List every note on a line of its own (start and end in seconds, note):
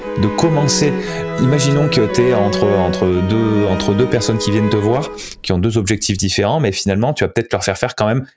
0.00 0.52 G#3
0.00 1.05 D#4
0.00 2.06 G#4
0.00 1.03 B4
0.52 1.04 F#3
1.05 2.08 E3
1.05 3.12 B4
1.05 2.08 E5
2.06 3.11 F#3
2.06 3.09 F#4
2.06 3.11 C#5
3.10 4.16 G3
3.10 5.17 D#4
3.10 4.15 A#4
3.10 4.14 D#5
4.15 5.19 G#3
4.15 5.21 G#4
4.15 5.18 B4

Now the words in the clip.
de commencer. Imaginons que tu es entre entre deux entre deux personnes qui viennent te voir, qui ont deux objectifs différents, mais finalement tu vas peut-être leur faire faire quand même